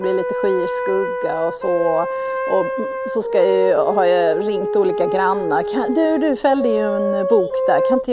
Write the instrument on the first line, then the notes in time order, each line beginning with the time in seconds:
horn
0.00 B4
1.60 C5
3.21 A#4
3.73 G#4
6.45 C#5
7.50 C5